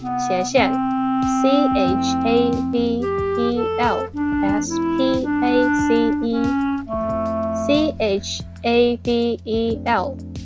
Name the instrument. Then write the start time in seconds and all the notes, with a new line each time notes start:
clarinet
0.00 B3
0.51 C4
2.99 G4
3.53 A4
4.13 D4
4.66 E4
5.20 D4
6.28 C#4
6.85 A3